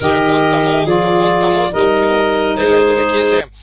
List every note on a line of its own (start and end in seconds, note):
0.00 0.85 D#3
0.00 0.87 G4
0.00 0.83 A#4
0.00 0.87 D#5
0.83 1.71 F3
0.83 1.70 F4
0.83 1.69 G#4
0.83 1.72 D5
1.70 2.57 G3
1.70 3.41 D#4
1.70 2.57 A#4
1.70 2.57 D#5
2.57 3.41 G#3
2.57 3.41 G#4
2.57 3.41 C5